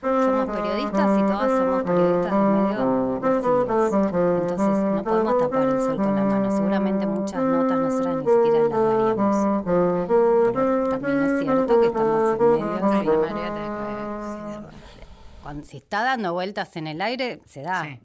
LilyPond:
\new Staff \with { instrumentName = "bassoon" } { \time 4/4 \tempo 4 = 131 c'4 gis4 g4 c'4 | f4 g4 c4 c'8 b8 | a8 g8 f4 g4 a8 b8 | c'4 g2. |
c'2 ais4 a4 | g4 f4 ais4 c'4 | cis'4 c'8 ais8 a4 ais8 gis8 | g8 dis8 gis2. | }